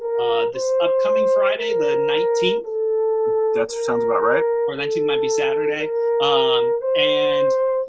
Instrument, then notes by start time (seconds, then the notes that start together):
horn
0.00 A#4
0.53 C5
1.58 A#4
2.64 A4
3.68 A#4
4.74 A4
5.78 A#4
6.81 C5